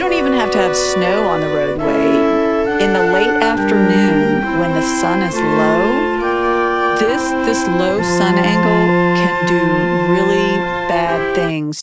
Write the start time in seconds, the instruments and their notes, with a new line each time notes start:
0.00 double bass B3, clarinet F#4, viola B4
0.07 clarinet D5
1.78 double bass C#4, clarinet E4 E5, viola A4
2.65 double bass D4, clarinet D4 F#5
3.55 double bass G3, viola A#4, clarinet G5
4.42 double bass C4, clarinet E4, viola C5
5.31 double bass A3, clarinet F4 A5
6.18 double bass A#3, viola D5, clarinet G5
7.05 double bass C4, clarinet E4, viola C5
7.95 double bass F3, clarinet F4 A5
10.61 double bass F4
11.06 double bass E4, clarinet G4 G5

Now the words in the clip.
don't even have to have snow on the roadway. In the late afternoon, when the sun is low, this this low sun angle can do really bad things